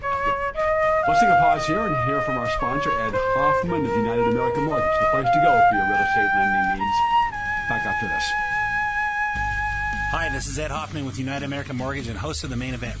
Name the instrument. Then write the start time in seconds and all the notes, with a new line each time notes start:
flute
0.01 C#5
0.54 D#5
1.02 F5
1.55 D#5
2.58 C#5
3.12 C5
3.67 A#4
4.69 D#5
5.23 F5
5.71 G5
6.78 A#5
7.31 G#5